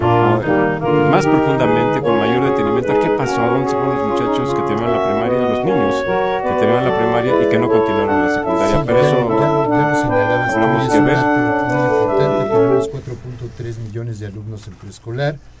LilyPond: <<
  \new Staff \with { instrumentName = "clarinet" } { \time 4/4 \tempo 4 = 149 f'4 dis'4 ais'2 | b'4 cis''4 gis'4 b'4 | ais'4 gis'2. | e''4 dis''4 cis''2 |
d''2. cis''4 | fis''4 e''4 d''4 e''4 | fis''4 g''2 fis''4~ | fis''2 e''2 | }
  \new Staff \with { instrumentName = "saxophone" } { \time 4/4 d'4 ais4 f'4 g'4 | gis'4 f'8 fis'4 f'16 g'16 gis'4 | fis'2 f'8 dis'8 f'4 | fis'2. ais'4 |
b'4 a'4 b'4 a'4~ | a'2 b'4 a'4~ | a'4 b'4 a'2~ | a'4 b'2 a'8 g'8 | }
  \new Staff \with { instrumentName = "saxophone" } { \time 4/4 ais4 g4 ais4 dis'4~ | dis'4 cis'2 dis'4 | cis'1~ | cis'4 b4 cis'4 fis'4~ |
fis'2 e'2 | d'4 e'4 fis'4 e'4 | d'2 e'4 d'4~ | d'2. cis'4 | }
  \new Staff \with { instrumentName = "tuba" } { \time 4/4 ais,4 dis4 d4 dis4 | gis4 ais4 cis'4 gis4 | ais8 b8 cis'2 cis4 | ais4 b4 ais4 fis4 |
b4 fis4 gis4 a4 | d'4 cis'4 b4 cis'4 | d'4 b4 cis'4 d'4~ | d'8 cis'8 b8 a8 g4 a4 | }
>>